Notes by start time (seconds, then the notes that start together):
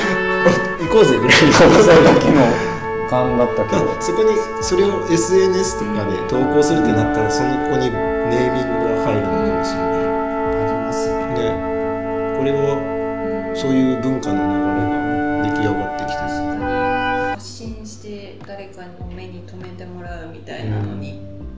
0.00 F#3 F#4 A4 C#5
0.77 G#3 E4 B4
1.20 A4
1.55 B4
2.34 A3 A4 C#5
6.29 D3 D4 F#5
7.88 A3 C#4 E5
14.22 D4 F#5
15.01 D3
15.78 D4
16.56 B3 B4 G5